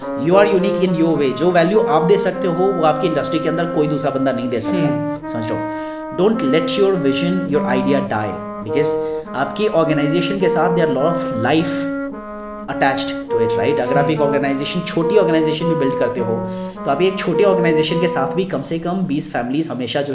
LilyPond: \new Staff \with { instrumentName = "bassoon" } { \time 4/4 \tempo 4 = 104 cis8 dis8 f8 fis8 gis4 ais4 | c'1 | d'4 dis'2 c'4 | cis'4 g4 gis4 dis4 |
gis4 cis'4 ais4 c'4 | cis'4 gis4 cis'4 ais4 | b8 a8 gis4 ais4 b4 | fis4 gis4 ais4 b4 | }